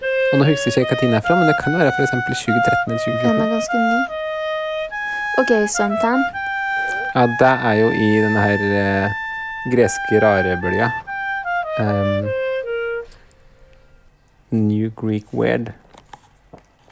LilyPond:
\new Staff \with { instrumentName = "clarinet" } { \time 4/4 \tempo 4 = 147 c''4 cis''4 dis''4 f''4 | fis''2 f''4 dis''4~ | dis''4 f''4 dis''2 | gis''2 f''8 e''8 f''8 g''8~ |
g''4. gis''8. a''4.~ a''16~ | a''1 | g''2 a''4 g''4 | f''8 dis''8 d''4 c''4 ais'4 | }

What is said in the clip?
og nå husker jeg ikke hva tiden er fra, men det kan være f.eks. 2013 eller 2014. Den er ganske ny. OK, Suntan. Ja, det er jo i denne her uh, greske rarebølja. Um, New Greek Weird.